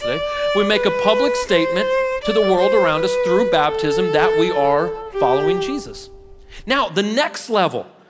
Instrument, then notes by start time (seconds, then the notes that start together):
violin
0.00 D5
0.73 B4
1.47 C5
2.22 D5
2.56 C5
2.92 B4
3.66 A4
5.12 G4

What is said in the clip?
today. We make a public statement to the world around us through baptism that we are following Jesus. Now, the next level.